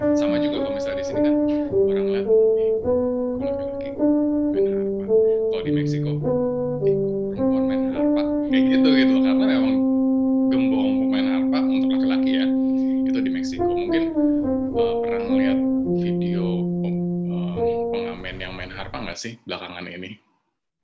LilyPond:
\new Staff \with { instrumentName = "tuba" } { \time 4/4 \tempo 4 = 106 d'4 cis'4 d'4 g4 | a4 b4 cis'4 d'4 | g4 a4 d4 b4 | g4 c'4 d'4 c'4~ |
c'1~ | c'1 | f'8 e'8 d'8 c'8 ais4 c'4 | f2. ais4 | }